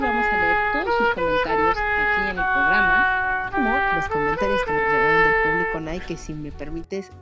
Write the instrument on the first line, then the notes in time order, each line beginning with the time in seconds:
oboe
0.00 G#4
0.85 A#4
1.17 B4
1.47 A4
1.75 G#4
2.36 F#4
3.51 G4
4.09 A4
4.36 B4
4.66 A4